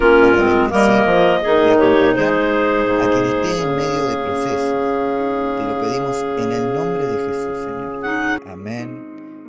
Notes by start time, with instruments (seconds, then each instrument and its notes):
0.00 bassoon A#3, clarinet C#4 F4 A#4
0.38 bassoon G#3, clarinet C4
0.69 bassoon G3, clarinet A#3 A#4 D#5
1.05 bassoon F3
1.41 bassoon D#3, clarinet D#4 G#4
1.78 clarinet G4 C#5
2.14 bassoon G#3, clarinet G#4 C5
2.85 bassoon G#2
3.56 bassoon C#3, clarinet C#4 F5
8.02 clarinet D#4 F#5